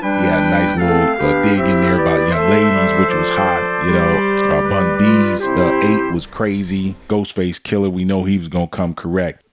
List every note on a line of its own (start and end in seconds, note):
0.00 0.78 G3
0.00 0.77 D4
0.00 0.76 B4
0.00 0.79 G5
0.76 1.16 A3
0.76 1.17 C4
0.76 1.15 A4
0.76 1.56 F5
1.18 1.55 B3
1.18 1.58 D4
1.18 2.29 G4
1.55 1.93 C4
1.55 2.33 E4
1.55 1.95 E5
1.95 2.33 B3
1.95 2.32 D5
2.29 3.87 A4
2.29 4.60 C5
2.29 3.09 E5
2.36 2.73 A3
2.73 3.06 G3
3.06 3.83 F3
3.06 5.40 D5
3.86 5.40 G3
3.86 5.02 G4
4.64 5.39 B4
5.02 5.41 F4
5.39 6.19 C3
5.39 6.18 E4
5.39 6.16 G4
5.39 6.18 C5